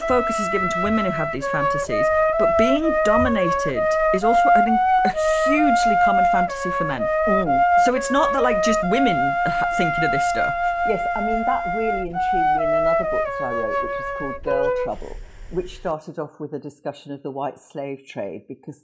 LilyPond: \new Staff \with { instrumentName = "flute" } { \time 4/4 \tempo 4 = 129 e''2. cis''4 | dis''4 e''4 dis''4 cis''4 | dis''4 f''4 fis''4 dis''4 | f''2 cis''4 dis''4 |
f''4 cis''4 dis''4 f''4~ | f''1~ | f''2 fis''4 e''4 | dis''8 cis''2~ cis''8 b'4 | }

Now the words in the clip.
focus is given to women who have these fantasies, but being dominated is also an a hugely common fantasy for men. Mm. So it's not that like just women are thinking of this stuff. Yes, I mean, that really intrigued me in another book that I wrote, which was called Girl Trouble, which started off with a discussion of the white slave trade because